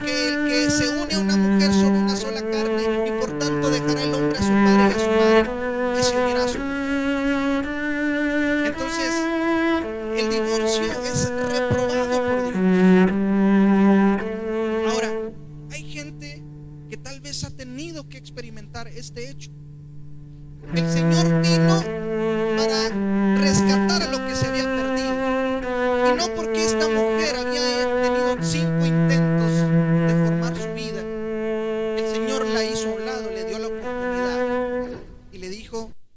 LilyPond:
\new Staff \with { instrumentName = "cello" } { \time 4/4 \tempo 4 = 55 d'4 g4 a4 d4 | g8 a8 b4 cis'4 d'4 | e'4 a4 b4. fis8 | g4 a4 d2~ |
d2. e4 | a4 g4 c'4. b8 | a4 b4 e2 | a2. b4 | }